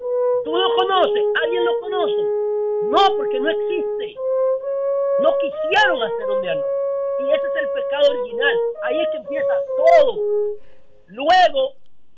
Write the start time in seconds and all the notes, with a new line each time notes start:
0.00 B4
0.44 A#4
0.91 G#4
1.37 A#4
1.82 G#4
4.15 C5
4.60 C#5
5.51 D#5
5.78 C5
5.98 A#4
6.20 C5
6.43 C#5
8.05 B4
8.28 A#4
8.75 D#5
9.24 C#5
9.66 C5
10.12 G#4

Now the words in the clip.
¿Tú lo conoces? ¿Alguien lo conoce? No, porque no existe. No quisieron hacer un diagnóstico. Y ese es el pecado original. Ahí es que empieza todo. Luego,